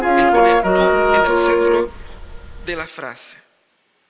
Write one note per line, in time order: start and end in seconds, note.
0.00 0.31 C#4
0.00 0.61 F4
0.00 0.31 G#4
0.00 0.62 F5
0.31 0.61 A#3
0.31 0.62 C#5
0.62 0.91 F#3
0.62 1.24 F#4
0.62 1.85 A#4
0.62 1.23 D#5
0.91 1.22 G#3
1.23 1.87 A#3
1.23 1.86 F4
1.23 1.85 C#5